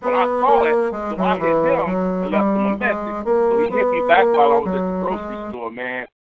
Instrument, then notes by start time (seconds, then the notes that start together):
bassoon
0.02 B3
0.46 A#3
0.91 G#3
1.16 F#3
1.38 E3
1.85 F#3
2.30 G3
2.79 G#3
3.24 A#3
3.69 B3
4.15 A#3
4.64 F#3
5.08 G#3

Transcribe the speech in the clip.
But I saw it, so I hit him and left him a message. So he hit me back while I was at the grocery store, man.